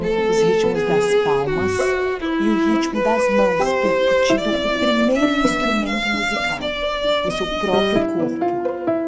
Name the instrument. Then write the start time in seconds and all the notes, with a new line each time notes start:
violin
0.02 A4
0.75 G#4
1.46 F#4
2.21 E4
2.94 B4
3.64 C5
4.37 D5
5.15 E5
5.85 F5
6.61 D5
7.29 D#5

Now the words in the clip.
os ritmos das palmas e o ritmo das mãos percutindo o primeiro instrumento musical, o seu próprio corpo.